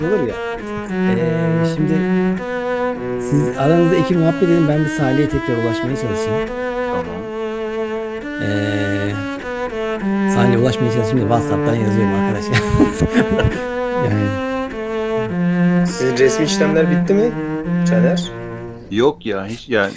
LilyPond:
\new Staff \with { instrumentName = "cello" } { \time 4/4 \tempo 4 = 102 b8 ais8 gis8 fis8 e4 fis4 | b4 b,4 c'4 cis'4 | dis'4 e'4 a4 b4 | a2 d'4. cis'8 |
b8 a8 g4 a4 d4 | g4 gis4 a4 b4 | c'4 a4 f4 ais8 a8 | g8 f8 dis4 f4 ais,4 | }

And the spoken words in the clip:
olur ya. Ee, şimdi siz aranızda iki muhabbet edin. Ben bir Salih'e tekrar ulaşmaya çalışayım. Tamam. Ee, Salih'e ulaşmaya çalışayım diye WhatsApp'tan yazıyorum arkadaşlar. yani Sizin resmi işlemler bitti mi Caner? Yok ya hiç ya